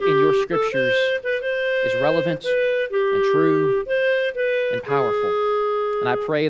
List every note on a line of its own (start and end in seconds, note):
0.00 0.47 G4
0.50 0.72 A4
0.72 1.20 C5
1.23 1.41 B4
1.41 2.38 C5
2.43 2.90 B4
2.90 3.86 G4
3.86 4.34 C5
4.35 4.83 B4
4.86 6.31 G#4